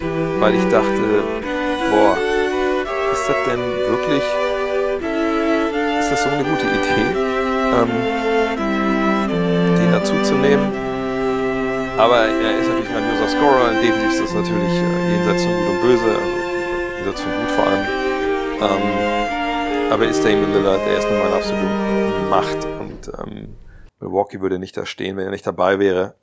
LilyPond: <<
  \new Staff \with { instrumentName = "violin" } { \time 4/4 \tempo 4 = 84 b'2 fis''2 | e''4 d''2 e''4 | f''4 g''4 e''4 f''4 | e''4 d''2 e''4~ |
e''2 g''2 | a''1 | g''2 f''2 | dis''1 | }
  \new Staff \with { instrumentName = "violin" } { \time 4/4 g'2 b'4 a'8 b'8 | cis''4 b'2 a'4~ | a'4 g'2 a'4 | e'4 a'4 g'2~ |
g'2. c''4~ | c''1 | d''4 g'4 c''4 ais'8 gis'8 | g'4 c''4 ais'2 | }
  \new Staff \with { instrumentName = "viola" } { \time 4/4 e'2 d'8 e'8 fis'4 | g'8 fis'4. g'4 e'4 | d'2 c'2~ | c'2 b4 c'4~ |
c'4 e'4 d'4 e'4 | f'1 | d'4 dis'2 d'4 | dis'4 gis'4. g'4. | }
  \new Staff \with { instrumentName = "cello" } { \time 4/4 e8 fis8 g8 a8 b8 cis'8 d'4 | ais4 b2 cis'4 | d'4 b4 c'4 a4 | g4 f4 g4 c4~ |
c4 c'4 b4 c'4 | f2 f'2 | b4 c'8 ais8 gis4 ais4 | dis4 gis4 g4 dis4 | }
>>